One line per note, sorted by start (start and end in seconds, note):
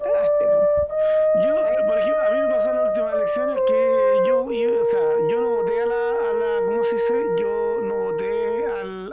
0.00 0.90 D5
0.90 3.11 D#5
3.11 3.55 D5
3.55 4.45 C5
4.46 8.94 A#4